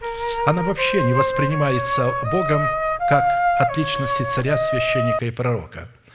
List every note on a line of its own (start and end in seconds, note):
0.01 0.75 A#4
0.76 1.49 C5
1.49 2.24 C#5
2.24 2.98 D#5
2.98 3.68 F5
3.68 4.42 C#5
4.46 5.19 D#5